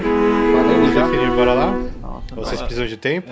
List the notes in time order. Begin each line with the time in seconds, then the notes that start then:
0.00 G#3 B3 E4 G#4
0.46 A3
0.94 B3 F#4